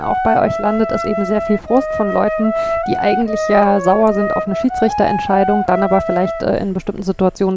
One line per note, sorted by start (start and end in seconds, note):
0.00 0.39 F#5
0.39 1.61 E5
1.65 2.42 D#5
2.42 2.82 E5
2.82 3.23 F#5
3.25 3.64 D#5
3.64 4.04 C#5
4.04 4.45 D#5
4.45 4.65 E5
4.67 4.87 F#5
4.87 5.27 G#5
5.27 5.66 F#5
5.66 6.47 E5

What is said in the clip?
auch bei euch landet, ist eben sehr viel Frust von Leuten, die eigentlich ja sauer sind auf eine Schiedsrichterentscheidung, dann aber vielleicht äh, in bestimmten Situationen